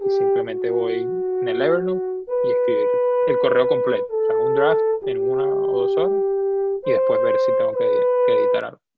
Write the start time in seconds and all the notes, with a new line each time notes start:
0.00 G4
0.46 F#4
2.27 B4
4.09 A4
5.02 G4
6.83 C5
7.73 B4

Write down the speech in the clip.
y simplemente voy en el Evernote y escribir el correo completo. O sea, un draft en una o dos horas y después ver si tengo que, editar algo.